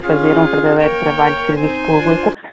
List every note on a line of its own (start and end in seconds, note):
0.00 0.79 C#4
0.00 0.78 F4
0.00 0.79 G#4
0.00 0.80 F5
0.79 1.57 A#3
0.79 1.57 A#4
0.79 1.56 C#5
0.79 1.56 G5
1.56 1.96 C4
1.56 1.95 D#4
1.56 2.33 C5
1.56 2.34 G#5
1.95 2.35 D4
1.95 2.34 F4